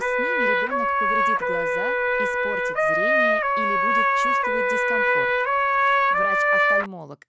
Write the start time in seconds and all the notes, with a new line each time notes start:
0.00 B4
0.70 C#5
1.40 B4
2.75 D#5
3.42 C#5
4.43 B4
5.45 C#5
6.13 D5